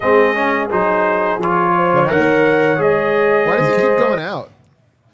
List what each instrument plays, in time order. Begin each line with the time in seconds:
0.00 tuba G#3, trombone C4, horn G#4, trumpet D#5
0.34 trombone C#4
0.69 tuba F#3, trombone D#4, trumpet C5
1.38 tuba F3, trombone F4, trumpet C#5
1.76 horn C5
2.07 tuba D#3, trombone A#4, horn C#5, trumpet F#5
2.77 tuba G#3, trombone G#4, trumpet D#5
3.49 horn C5